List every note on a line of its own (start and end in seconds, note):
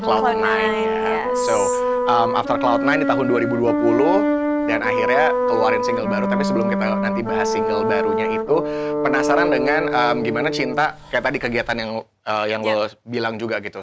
0.00 1.20 A3
1.21 2.41 B3
2.43 3.63 C#4
3.64 4.82 D4
4.82 6.02 B3
6.02 7.22 G3
7.23 8.43 A3
8.45 10.85 D3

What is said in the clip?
Cloud9 Hmm. Cloud9, ya. yes. So, um, after Cloud9 di tahun 2020 dan akhirnya keluarin single baru tapi sebelum kita nanti bahas single barunya itu penasaran dengan um, gimana cinta kayak tadi kegiatan yang uh, yang lo bilang juga gitu